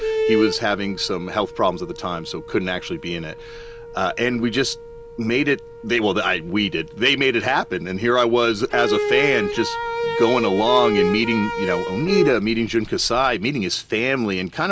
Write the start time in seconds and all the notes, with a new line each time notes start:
0.00 A4
0.56 A#4
8.70 G#4
9.53 A#4
10.65 G#4
11.22 A#4
12.07 G#4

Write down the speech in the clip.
he was having some health problems at the time, so couldn't actually be in it. Uh, and we just made it. They well, I we did. They made it happen, and here I was as a fan, just going along and meeting, you know, Onita, meeting Jun Kasai, meeting his family, and kind